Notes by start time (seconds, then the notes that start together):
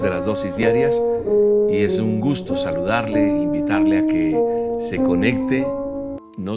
0.00 C#4
0.62 A#3
1.25 G#3
1.86 F#3
2.49 C#4
3.12 D4
3.71 D#4
4.32 A#3
4.96 C4
5.57 C#4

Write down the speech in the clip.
de las dosis diarias, y es un gusto saludarle, invitarle a que se conecte, no